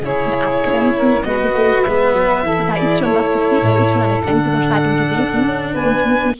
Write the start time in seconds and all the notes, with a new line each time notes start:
0.00 C#3 E4 G#4 C#5
0.65 C#4
0.96 A#4
1.23 B3 F#4 B4 D#5
1.54 A3
1.82 G#3 B3 E5
2.13 F#3
2.43 E3 E4 A4
2.73 G#4 D5
3.01 A3 A4 C#5
3.62 A2
4.23 D3 D4 F#5
5.14 D4
5.44 C#4
5.72 B3 B4 G#5